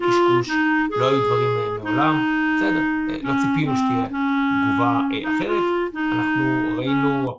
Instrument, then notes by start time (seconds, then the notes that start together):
clarinet
0.00 F4
0.46 D#4
0.89 G#4
1.82 D#4
3.19 C#4
3.62 C4
4.10 C#4
5.20 D#4
5.45 F4
5.92 D#4
6.82 C#4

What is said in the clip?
קשקוש, לא היו דברים מעולם, בסדר, לא ציפינו שתהיה תגובה אחרת. אנחנו ראינו,